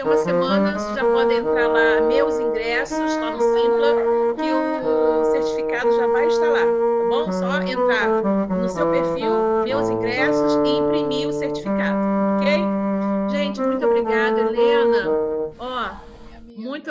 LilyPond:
\new Staff \with { instrumentName = "bassoon" } { \time 4/4 \tempo 4 = 124 dis8 f8 g8 gis8 ais4 dis4~ | dis2 dis'4 ais4~ | ais4 dis'4 dis2 | ais2. fis4 |
b8 a8 g8 fis8 e4 a4 | a,4 d2. | g1 | c'8 ais8 a4 ais4 dis4 | }